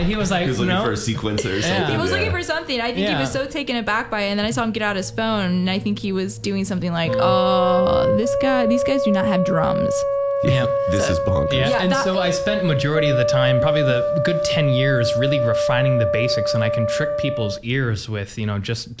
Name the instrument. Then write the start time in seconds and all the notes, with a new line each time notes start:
horn
0.00 A#4
7.05 C5
8.21 C#5
12.93 D5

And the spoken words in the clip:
He was like, He was looking no. for a sequencer or something. He was yeah. looking for something. I think he was so taken aback by it. And then I saw him get out his phone, and I think he was doing something like, "Oh, this guy, these guys do not have drums." Yeah. This is bonkers. Yeah, Yeah, and that- so I spent majority of the time, probably the good ten years, really refining the basics, and I can trick people's ears with you know just